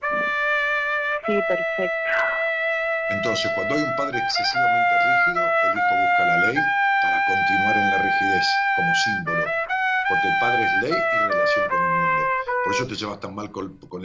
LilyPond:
\new Staff \with { instrumentName = "trumpet" } { \time 4/4 \tempo 4 = 149 d''2. e''4~ | e''1~ | e''2~ e''16 g''8 f''16 g''16 f''8.~ | f''4~ f''16 e''4 f''4.~ f''16~ |
f''16 g''2.~ g''8.~ | g''2. d''8 e''8 | fis''4 g''2 e''4 | d''4 c''2 b'4 | }